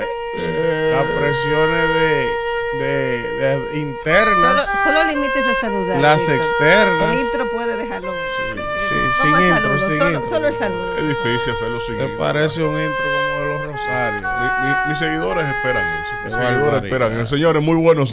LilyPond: \new Staff \with { instrumentName = "oboe" } { \time 4/4 \tempo 4 = 114 ais'1~ | ais'2.~ ais'8. d''16~ | d''8. g'4 c''4 ais'4~ ais'16~ | ais'2.~ ais'16 c''8.~ |
c''16 d''2. ais'8.~ | ais'1 | c''2 gis'4 fis'4~ | fis'4 gis'2 fis'4 | }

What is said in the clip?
¿eh? Las presiones de, de, de Solo, internas, solo límites a saludar. las Víctor. externas. El intro puede dejarlo. Sí, sí, Vamos sin al intro, saludo. sin solo, intro, solo el saludo. Es difícil hacerlo sin ¿Te intro. parece un intro como de los Rosarios? Mi- mi- mis seguidores esperan eso. Qué Mis seguidores esperan eso. Señores, muy buenos